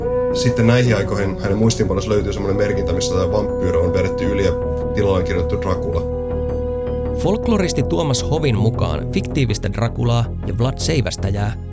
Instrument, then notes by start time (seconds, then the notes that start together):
tuba
0.00 B3
0.82 F#3
2.50 B3
8.54 B2